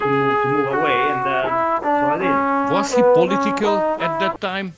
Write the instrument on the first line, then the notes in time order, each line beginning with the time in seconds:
trombone
0.00 G#4
0.72 F#4
1.46 E4
1.82 D4
2.19 C#4
2.90 B3
3.26 C#4
3.64 D#4
3.99 E4